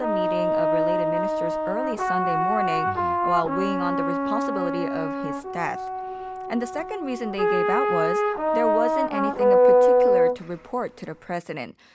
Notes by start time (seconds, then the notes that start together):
0.00 D#4
1.98 F#4
2.95 F4
3.46 C#4
5.43 F#4
7.37 G#4
8.37 D#4
9.11 C#4
9.37 B3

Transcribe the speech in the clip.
a meeting of related ministers early Sunday morning mm-hmm. while weighing on the possibility of his death. And the second reason they gave out was there wasn't anything in particular to report to the president